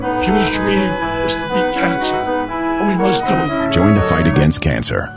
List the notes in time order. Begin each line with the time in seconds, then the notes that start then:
0.00 B3 D#4 B4 F#5
0.25 A3
0.51 G#3 G#5
0.74 F#3
0.96 E3 E4
1.47 B3 D#4 F#5
1.72 C#4 E4
1.97 D#4 F#4
2.22 B3 D#4
2.46 E4 G#5
2.97 A#3 C#5 F#5
3.19 D#4 D#5
3.25 C4
3.46 C#4 E4 E5
3.69 G#4 C#5
3.95 F#3 A4 D#5
4.20 D#4 E5
4.33 F#5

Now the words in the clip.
Jimmy's dream was to beat cancer, we must do it. Join the fight against cancer.